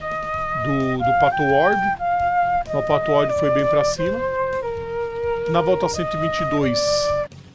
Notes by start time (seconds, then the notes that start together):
0.00 D#5
0.99 F5
1.30 G5
1.98 F5
2.66 D#5
3.28 D5
3.97 C5
4.62 A#4
5.93 D#5
6.60 D5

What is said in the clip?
do, do Pato Ward. O Pato Ward foi bem para cima. Na volta 122,